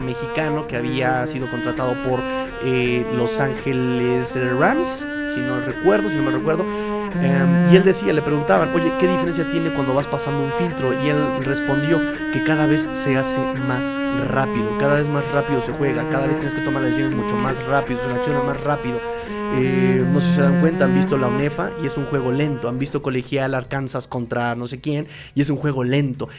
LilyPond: \new Staff \with { instrumentName = "cello" } { \time 4/4 \tempo 4 = 84 ais4 dis4 dis'8 cis'8 c'8 ais8 | a4 ais4 c'4 d'4 | dis'4 gis4 f4 ais4 | c'4 cis'4 ais4 c'4 |
d'4 dis'4 c'4 cis'4 | gis4 ais4 dis4 dis'4 | gis8 ais8 b4 ais4 gis8 fis8 | f4 fis8 gis8 ais2 | }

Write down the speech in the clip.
mexicano que había sido contratado por eh, Los Ángeles Rams, si no recuerdo, si no me recuerdo. Em, y él decía, le preguntaban, oye, ¿qué diferencia tiene cuando vas pasando un filtro? Y él respondió que cada vez se hace más rápido, cada vez más rápido se juega, cada vez tienes que tomar las decisiones mucho más rápido, se reacciona más rápido. Eh, no sé si se dan cuenta, han visto la UNEFA y es un juego lento. Han visto Colegial Arkansas contra no sé quién y es un juego lento.